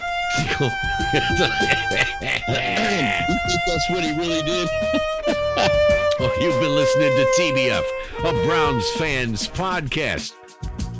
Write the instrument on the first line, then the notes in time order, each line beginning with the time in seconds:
violin
0.00 F5
0.45 G5
2.40 F5
4.26 D#5
5.22 D5
6.17 C5
8.13 A#4